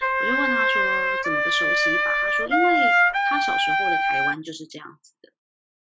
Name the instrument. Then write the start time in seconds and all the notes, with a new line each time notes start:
trumpet
0.01 C5
1.23 D5
2.50 F5
3.13 G5